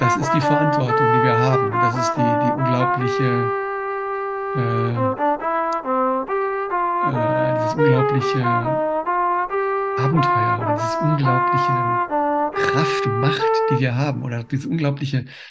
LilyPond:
\new Staff \with { instrumentName = "trombone" } { \time 4/4 \tempo 4 = 139 f'8 e'8 d'4 a'4. g'8 | f'8 e'8 d'4 e'8 f'8 g'4~ | g'2.~ g'8 c'8 | d'8 e'4 c'4 g'4 f'8~ |
f'8 dis'4. ais'8 gis'8 g'8 f'8 | dis'4 f'4 g'4. f'8~ | f'8 e'16 d'16 e'4 f'2 | d'4 g'2 a'4 | }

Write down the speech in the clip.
das ist die Verantwortung, die wir haben. Und das ist die, die unglaubliche, äh, äh, dieses unglaubliche Abenteuer oder dieses unglaubliche Kraft Macht, die wir haben. Oder dieses unglaubliche,